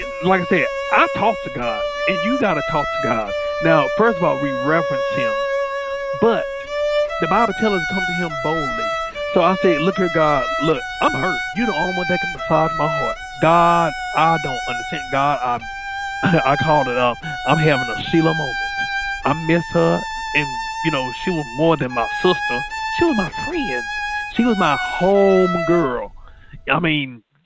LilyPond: \new Staff \with { instrumentName = "violin" } { \time 4/4 \tempo 4 = 74 cis''2 d''4 e''4 | d''4 cis''2.~ | cis''16 d''8 e''8 fis''4 e''4 d''8.~ | d''16 e''4 fis''4 g''4 e''8.~ |
e''16 fis''2. g''8.~ | g''4~ g''16 fis''4 g''4. a''16~ | a''2. gis''4 | a''8 gis''16 a''16 gis''4 fis''4 e''4 | }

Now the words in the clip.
like I said, I talk to God, and you got to talk to God. Now, first of all, we reference Him, but the Bible tells us to come to Him boldly. So I say, look here, God, look, I'm hurt. You're the only one that can massage my heart. God, I don't understand. God, I'm I called it um I'm having a Sheila moment. I miss her and you know, she was more than my sister. She was my friend. She was my home girl. I mean,